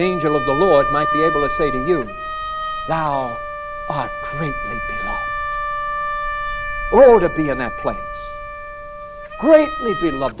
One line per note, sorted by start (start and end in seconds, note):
0.00 2.05 D5
2.05 3.09 D#5
3.11 9.30 D5
9.30 10.32 D#5